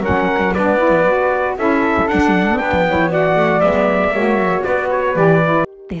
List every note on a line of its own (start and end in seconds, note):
0.00 0.51 F#3
0.00 0.54 C#4
0.00 0.53 A#4
0.00 0.54 F#5
0.54 1.58 B3
0.54 0.77 D4
0.54 1.56 B4
0.54 1.56 D5
0.77 1.03 E4
1.06 1.57 F#4
1.57 2.07 C#4
1.57 2.08 E4
1.57 2.59 A4
1.57 2.08 E5
2.07 2.58 D4
2.07 2.85 D4
2.07 2.58 F#5
2.58 3.36 B3
2.58 2.85 B4
2.58 3.09 G5
2.87 3.09 E4
2.87 3.11 C#5
3.09 3.61 F#4
3.09 4.14 D5
3.09 3.60 F#5
3.36 3.61 A3
3.60 4.11 G#3
3.60 4.13 B3
3.60 4.63 E5
4.11 4.62 A#3
4.11 5.15 F#4
4.11 4.65 C#5
4.63 5.15 B3
4.63 5.65 B4
4.63 4.88 D5
4.90 5.16 C#5
5.15 5.65 E3
5.15 5.40 G4
5.15 5.65 D5
5.43 5.65 E4